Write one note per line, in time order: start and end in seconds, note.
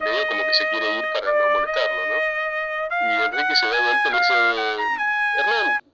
0.00 1.24 D#5
1.25 1.66 D5
1.66 2.90 D#5
2.90 3.31 F5
3.32 3.72 F#5
3.72 4.12 G#5
4.12 4.53 F5
4.56 4.77 F#5
4.77 4.98 A#5
4.98 5.80 G#5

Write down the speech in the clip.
medio como que se quiere ir para no molestarlo, ¿no? Y Enrique se da vuelta y le dice, Hernán,